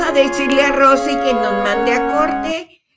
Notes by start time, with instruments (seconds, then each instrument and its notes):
0.00 bassoon C#3, clarinet F4, oboe G#4, flute C#5
0.85 bassoon C#4, clarinet G#4, oboe C#5, flute F5
1.27 bassoon B3
1.64 flute F#5
1.70 bassoon A#3, clarinet C#4
2.13 bassoon G#3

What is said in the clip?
a decirle a Rosy que nos mande a corte